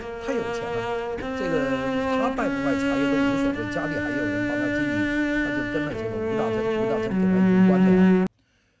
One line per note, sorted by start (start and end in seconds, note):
0.00 1.18 A#3
1.21 2.37 C4
2.37 3.54 C#4
3.54 5.89 D4
5.93 7.10 A3
7.10 8.27 F#3